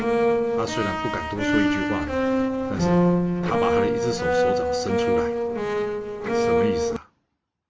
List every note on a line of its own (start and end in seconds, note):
0.00 0.67 A#3
0.67 1.37 D#4
1.37 2.07 D4
2.07 2.77 C4
2.78 3.48 F3
3.49 4.18 A#3
4.18 4.87 B3
4.87 5.56 A#3
5.56 6.25 G#3
6.28 6.96 A#3